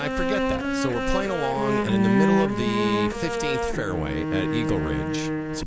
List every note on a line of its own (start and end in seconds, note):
0.00 0.60 C4
0.60 0.91 C#4
0.93 1.24 C4
1.25 1.55 A#3
1.55 1.86 G#3
1.88 2.49 G3
2.49 3.11 G#3
3.11 3.73 A#3
3.75 5.63 D#3